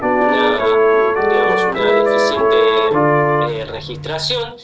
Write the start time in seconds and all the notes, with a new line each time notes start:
0.00 B3 D4 F#4 D5
0.29 G#4
0.57 A3 E4 A4 C#5
1.15 G#3 F#4 D5
1.46 F#3
1.74 G#3 E4 B4 E5
2.05 D5
2.33 A3 A4 C#5
2.91 D3 F4 D5